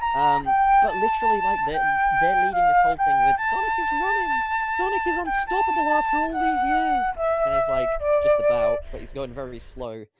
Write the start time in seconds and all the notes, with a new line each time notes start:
0.00 A#5
0.45 G5
0.87 A5
1.73 G5
2.52 F5
2.97 G5
3.37 A5
5.25 G5
5.46 A5
6.31 F#5
7.15 E5
7.99 D5